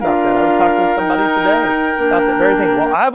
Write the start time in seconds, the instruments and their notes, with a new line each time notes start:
0.00 bassoon D4, clarinet F4, oboe A#4, flute F5
0.96 bassoon D#4, clarinet D#4, flute G5
1.97 bassoon A#3, clarinet D4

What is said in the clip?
about that. I was talking with somebody today about that very thing. Well, I've